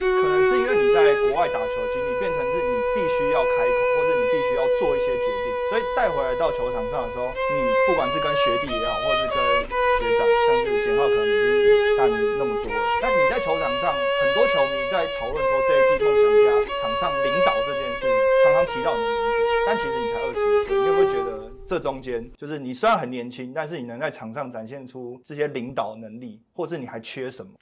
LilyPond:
\new Staff \with { instrumentName = "violin" } { \time 4/4 \tempo 4 = 90 fis'4 gis'4 b'2~ | b'1~ | b'2. c''4 | cis''4 dis''4 cis''8 b'8 ais'4 |
gis'2. ais'8 c''8 | cis''2. c''4 | gis'4 cis''2 c''4 | ais'2~ ais'8 gis'8 g'4 | }